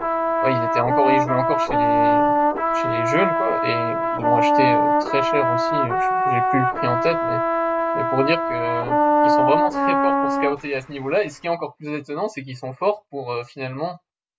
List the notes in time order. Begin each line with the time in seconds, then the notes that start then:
0.00 E4
0.87 D4
1.27 E4
1.71 D4
2.57 E4
4.21 D4
5.06 E4
5.89 F#4
6.75 E4
8.88 D4
9.71 C#4